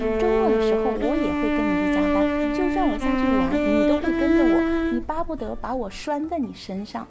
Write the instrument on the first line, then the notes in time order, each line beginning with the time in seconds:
viola
0.00 A3
1.01 D4
3.00 C4
3.51 D4
4.02 E4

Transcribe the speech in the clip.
周末的时候我也会跟你去加班，就算我下去玩，你都会跟着我，你巴不得把我拴在你身上。